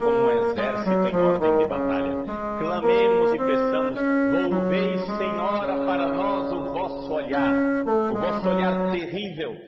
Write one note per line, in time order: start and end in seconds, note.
0.00 0.54 A#3
0.56 0.84 G#3
0.84 1.11 F#3
1.11 1.39 F3
1.39 1.67 D#3
1.68 2.24 C#3
2.26 2.81 G#3
2.81 3.37 A#3
3.37 3.93 C4
3.93 4.49 C#4
4.49 5.05 F#3
5.06 5.59 G#3
5.59 7.28 C#3
7.30 7.85 C#4
7.85 8.12 A3
8.12 8.40 G#3
8.41 8.97 F#3